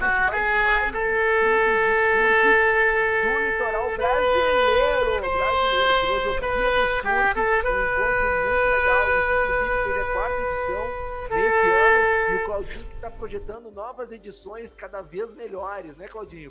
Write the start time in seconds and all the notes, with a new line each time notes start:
0.00 F#4
0.31 G#4
0.93 A4
3.99 B4
5.22 C5
6.41 B4
7.04 G4
7.35 A4
7.64 B4
11.30 A4